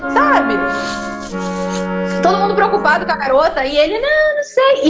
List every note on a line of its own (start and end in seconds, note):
0.00 1.30 C#3
0.00 0.65 C#4
0.00 1.30 F4
0.00 1.29 C#5
0.65 1.30 G#3
1.29 2.60 F#3
1.29 3.26 F#3
1.29 3.25 C#4
1.29 3.25 A#4
2.63 3.29 G#3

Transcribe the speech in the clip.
Sabe? Todo mundo preocupado com a garota e ele, não, não sei.